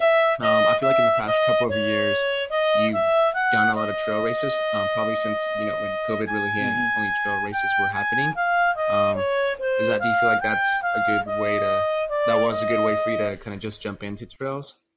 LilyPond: \new Staff \with { instrumentName = "clarinet" } { \time 4/4 \tempo 4 = 144 e''4 dis''4 e''4 dis''4 | cis''2 dis''4 e''4 | fis''4 dis''2.~ | dis''2. gis''4~ |
gis''2 g''4 gis''4 | f''4 dis''4 cis''4 c''4 | f''4 g''4 f''4 dis''4~ | dis''4 d''4 dis''2 | }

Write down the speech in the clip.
Um, I feel like in the past couple of years, you've done a lot of trail races. Um, probably since you know when COVID really hit, Mhm. only trail races were happening. Um, is that? Do you feel like that's a good way to? That was a good way for you to kind of just jump into trails